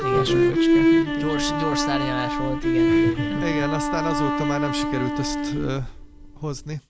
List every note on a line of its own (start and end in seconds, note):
0.00 0.26 G4
0.27 0.53 F4
0.54 1.05 E4
1.05 2.62 D4
2.62 3.14 E4
3.16 5.77 D4